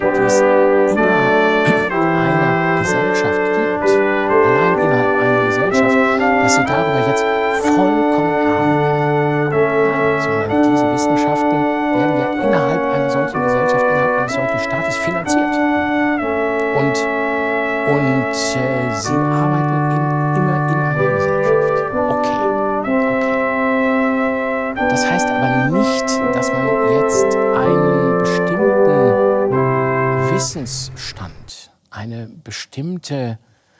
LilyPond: <<
  \new Staff \with { instrumentName = "trumpet" } { \time 4/4 \tempo 4 = 63 g'4 d''4 c''2 | b'8 c''8 d''4 e''8 f''8 g''4 | fis''2 e''4 fis''4~ | fis''2 d''4 e''4 |
fis''4 e''2. | d''1 | e''2 g''4 e''4~ | e''4 d''2 c''4 | }
  \new Staff \with { instrumentName = "horn" } { \time 4/4 d'2 g'4 a'4 | g'2. a'4~ | a'1~ | a'8 b'8 cis''4 b'4 a'4~ |
a'1~ | a'2 b'4 g'4~ | g'1 | a'2 g'2 | }
  \new Staff \with { instrumentName = "trombone" } { \time 4/4 b4 a4 e'4 d'4~ | d'2 c'8 d'8 e'4 | d'2 cis'4 d'4~ | d'4 cis'4 fis'4 e'4 |
d'4 cis'2. | fis'2 g'4 d'4 | c'2 d'4 c'4~ | c'2 b4 e'4 | }
  \new Staff \with { instrumentName = "tuba" } { \time 4/4 g4 fis4 e4 fis4 | g8 a8 b4 c'4 cis'4 | d'4 d4 a4 d'4~ | d'4 ais4 b4 cis'4 |
d'4 a2. | d2 g8 a8 b8 g8 | c'2 b4 c'8 b8 | a8 g8 f4 g4 c4 | }
>>